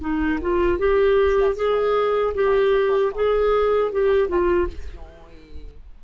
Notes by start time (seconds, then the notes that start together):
0.00 D#4
0.41 F4
0.78 G4
1.55 G#4
2.34 G4
3.14 G#4
3.92 G4
4.28 F4